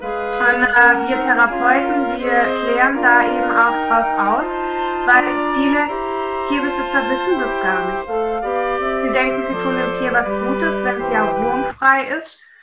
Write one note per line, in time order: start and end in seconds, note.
0.00 0.75 G#3
0.00 0.75 G#4
0.00 0.72 B4
0.00 0.74 F5
0.72 1.10 A#3
0.72 1.08 C#4
0.72 1.45 A#4
0.72 1.45 F#5
1.08 1.47 C4
1.08 1.44 D#4
1.45 2.20 C#4
1.45 2.20 F4
1.45 1.82 G#4
1.45 2.18 F5
1.83 2.18 A#4
2.18 2.92 C4
2.18 2.93 G#4
2.18 2.91 C5
2.18 2.92 D#5
2.92 3.66 D4
2.92 3.66 F4
2.92 4.39 A#4
2.92 3.65 F5
3.65 5.12 D#4
3.65 4.38 D#4
3.65 4.38 G5
4.38 5.85 F4
4.38 5.10 C5
4.38 5.12 A5
5.10 5.85 D4
5.10 5.83 D5
5.10 6.58 A#5
5.87 6.55 E4
5.87 6.59 G4
5.87 8.41 C5
6.55 7.29 F4
6.55 7.32 F4
6.55 7.30 A5
7.30 8.05 E4
7.30 8.07 G4
7.30 8.03 G5
8.05 8.42 A3
8.05 8.42 A4
8.05 8.79 F5
8.41 8.78 B3
8.41 9.51 G4
8.41 9.14 D5
8.78 9.50 C4
8.78 9.51 E5
9.19 10.23 C5
9.50 10.23 F3
9.50 10.25 A4
9.50 10.98 D5
10.23 10.97 G3
10.23 11.71 G4
10.23 10.96 B4
10.97 11.71 E3
10.97 11.34 C5
10.97 11.71 G5
11.34 11.71 B4